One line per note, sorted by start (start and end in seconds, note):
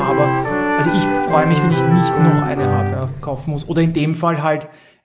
0.00 0.45 C3
0.00 0.46 E4
0.00 0.43 G4
0.00 0.42 C5
0.43 0.87 F#3
0.43 1.29 D4
0.43 0.85 A4
0.43 0.85 D5
0.85 1.08 G3
0.85 1.48 G4
0.85 1.27 B4
1.09 1.27 B3
1.27 1.48 E3
1.27 1.50 C4
1.27 1.70 C5
1.48 1.69 D3
1.48 1.71 D4
1.48 1.71 F#4
1.69 2.11 C3
1.69 2.13 E4
1.69 2.36 G4
1.69 1.90 B4
1.90 2.53 A4
2.14 2.57 D3
2.14 2.42 D4
2.37 2.53 C4
2.37 2.54 F#4
2.53 3.00 G2
2.53 2.95 B3
2.53 2.96 D4
2.53 2.99 G4